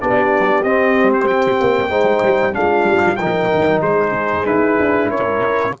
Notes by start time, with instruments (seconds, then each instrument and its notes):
0.00 tuba B3, trombone D4, horn G4, trumpet D5
0.63 tuba C4, trombone C4, trumpet D#5
1.13 trumpet C5
1.27 trumpet G5
1.60 tuba A#3
1.89 tuba G#3, trombone D#4, horn C5
2.22 tuba G3
2.52 tuba G#3, trombone D4, horn F4, trumpet F5
2.87 tuba G3
3.16 tuba F3, trombone D#4, horn A#4, trumpet G5
3.54 tuba D#3
3.81 tuba G#3, horn G#4, trumpet C5
4.45 tuba D#4, trombone E4, trumpet B4
4.79 tuba D4
5.09 tuba C#4, horn A#4, trumpet C#5